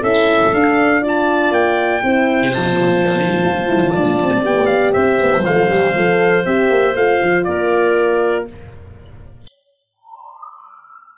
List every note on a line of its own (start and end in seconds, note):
0.00 0.53 C#4
0.00 0.52 E4
0.00 1.01 A4
0.00 0.53 E5
0.52 1.01 D4
0.52 1.51 D4
0.52 1.04 F5
1.01 2.02 F4
1.01 2.02 D5
1.07 1.53 A5
1.51 2.01 A#3
1.51 2.54 G5
2.02 2.53 C4
2.02 2.53 E4
2.02 3.92 C5
2.54 3.44 F3
2.54 4.41 F4
2.54 4.43 A5
3.44 3.67 F4
3.67 3.93 E4
3.92 4.21 D4
3.92 4.92 D5
4.21 4.44 C4
4.41 4.95 B3
4.41 5.42 G4
4.41 4.66 G5
4.66 4.91 F5
4.92 5.20 C4
4.92 7.44 C5
4.92 5.43 E5
5.20 5.45 B3
5.44 5.70 A3
5.44 5.69 F4
5.44 6.45 F5
5.69 5.95 G3
5.69 5.94 G4
5.95 6.45 F3
5.95 6.45 A4
6.45 6.70 C4
6.45 6.95 G4
6.45 6.95 E5
6.70 6.95 A#3
6.95 7.20 A3
6.95 8.47 F4
6.95 7.44 F5
7.21 7.46 F3
7.44 8.48 A#3
7.44 8.47 A#4
7.44 8.45 D5